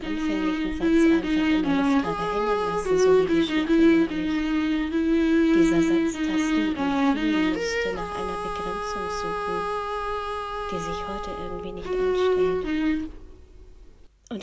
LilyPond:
\new Staff \with { instrumentName = "viola" } { \time 4/4 \tempo 4 = 147 dis'2 e'4 dis'4 | cis'4 gis'2 fis'4 | e'8 dis'8 e'4 dis'2 | e'2. dis'4~ |
dis'8 cis'4 dis'4 ais'4 gis'8~ | gis'1~ | gis'1~ | gis'4 fis'2 dis'4 | }